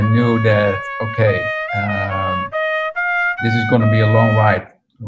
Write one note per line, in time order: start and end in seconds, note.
0.00 1.25 C#5
1.26 1.67 D#5
1.67 1.88 F5
1.88 2.09 D#5
2.09 2.51 C#5
2.52 2.94 D#5
2.95 3.36 F5
3.36 3.78 F#5
3.79 4.59 D#5